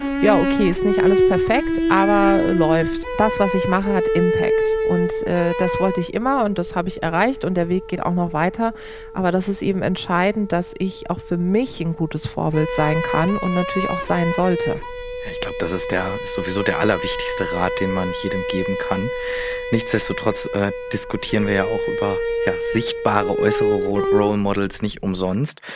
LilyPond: \new Staff \with { instrumentName = "viola" } { \time 4/4 \tempo 4 = 79 cis'4 fis'4 e'2 | b'4 a'2 b'4 | a'1~ | a'1~ |
a'8 b'4 cis''4 b'8 ais'8 b'8~ | b'1~ | b'1 | ais'2~ ais'8 gis'4 g'8 | }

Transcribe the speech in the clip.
ja, okay, ist nicht alles perfekt, aber läuft. Das, was ich mache, hat Impact. Und äh, das wollte ich immer und das habe ich erreicht und der Weg geht auch noch weiter. Aber das ist eben entscheidend, dass ich auch für mich ein gutes Vorbild sein kann und natürlich auch sein sollte. Ich glaube, das ist der ist sowieso der allerwichtigste Rat, den man jedem geben kann. Nichtsdestotrotz äh, diskutieren wir ja auch über ja, sichtbare äußere Role Models nicht umsonst.